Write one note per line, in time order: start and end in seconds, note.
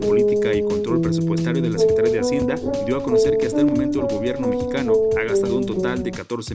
0.00 0.87 G#3
0.87 1.75 E3
1.76 2.17 A3
2.17 2.61 B3
2.65 3.08 C#4
3.08 3.52 A3
3.52 3.96 D4
3.98 4.41 C#4
4.41 4.85 B3
4.85 5.28 A3
5.28 5.72 G3
5.75 6.18 F#3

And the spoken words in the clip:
Política y Control Presupuestario de la Secretaría de Hacienda, dio a conocer que hasta el momento el gobierno mexicano ha gastado un total de 14